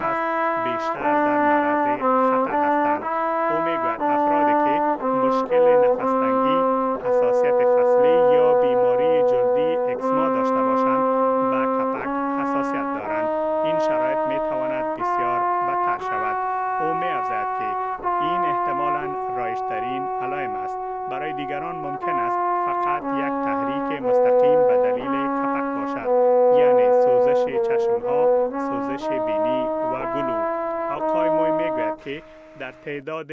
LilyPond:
\new Staff \with { instrumentName = "trombone" } { \time 4/4 \tempo 4 = 60 e'4 d'4 c'8 d'8 e'4 | d'4 c'8 b8 c'4 b4~ | b2 c'2 | cis'4 dis'2 f'4 |
fis'2 f'4 fis'4~ | fis'2 f'4 cis'4 | b4 cis'4 b4. ais8 | b8 cis'8 dis'4 e'4 dis'4 | }